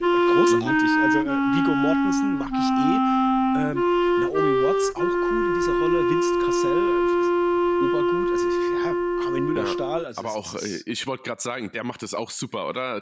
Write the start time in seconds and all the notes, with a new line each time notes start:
0.01 F4
0.63 D#4
1.24 C#4
2.49 C4
3.73 F4
4.31 G4
4.96 F4